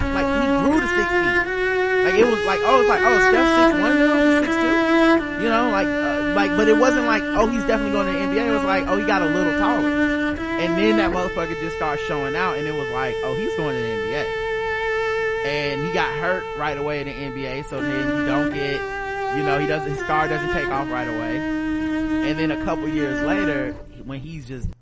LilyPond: \new Staff \with { instrumentName = "cello" } { \time 4/4 \tempo 4 = 81 cis'4 f'4 fis'4 gis'4 | fis'8 e'8 d'4 e'4 d'4~ | d'2 cis'2 | d'2 e'4 a'4~ |
a'1~ | a'1 | d'4 g'2 f'4 | dis'2. d'4 | }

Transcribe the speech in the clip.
like he grew to six feet like it was like, oh, it's like, oh, Steph six one now? He's six two? You know, like, uh, like, but it wasn't like, oh, he's definitely going to the NBA. It was like, oh, he got a little taller. And then that motherfucker just started showing out and it was like, oh, he's going to the NBA. And he got hurt right away in the NBA. So then you don't get, you know, he doesn't, his star doesn't take off right away. And then a couple years later, when he's just